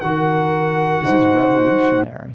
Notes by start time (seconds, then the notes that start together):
0.00 D#3 F#4 A#4 F#5
1.04 D#4 C5